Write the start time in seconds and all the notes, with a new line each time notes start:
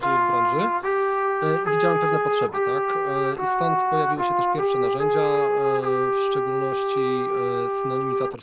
0.02 F4
0.83 G4
1.66 G#4
2.53 G4
3.36 F#4
4.17 F4
4.58 G4
4.99 G#4
5.82 G4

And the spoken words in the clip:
dzieje w branży. E, i widziałem pewne potrzeby, tak? E, I stąd pojawiły się też pierwsze narzędzia, e, w szczególności synonimizator